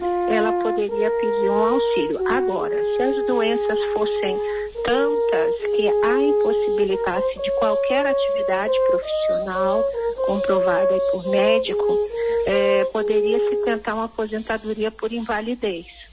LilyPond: \new Staff \with { instrumentName = "horn" } { \time 4/4 \tempo 4 = 139 f'2 ais'2~ | ais'4 fis'4 gis'2~ | gis'2. ais'4~ | ais'4 gis'2. |
ais'8 c''8 cis''2. | c''4 dis''4 cis''4 ais'8 c''8 | cis''2 c''4 gis'4 | ais'4 c''4 gis'2 | }